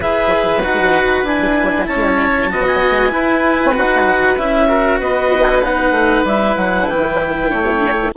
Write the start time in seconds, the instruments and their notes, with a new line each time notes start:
0.00 bassoon E4, cello G#4, oboe B4, clarinet E5
0.63 bassoon D#4, cello F#4, clarinet F#5
1.23 bassoon D4, cello E4, clarinet G#5
1.86 bassoon C#4, oboe C#5, clarinet A5
2.49 bassoon B3, cello F#4, oboe D#5
2.67 clarinet G#5
3.09 cello E4, bassoon E4, oboe B4
3.74 bassoon D#4, cello F#4, clarinet F#5
4.37 bassoon C#4, cello E4, clarinet E5
4.68 cello F#4, oboe A#4
4.99 bassoon B3, oboe B4, clarinet D#5
5.62 cello D#4, clarinet F#5
5.90 bassoon A3
6.24 bassoon G3, cello E4, clarinet E5
6.56 bassoon F#3, clarinet F#5
6.87 bassoon E3, clarinet G5
7.49 bassoon A3, oboe C#5